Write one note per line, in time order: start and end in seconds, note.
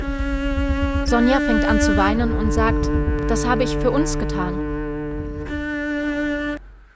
0.00 1.08 C#4
1.08 2.16 D4
2.16 5.46 D3
5.48 6.57 D4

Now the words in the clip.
Sonja fängt an zu weinen und sagt, das habe ich für uns getan.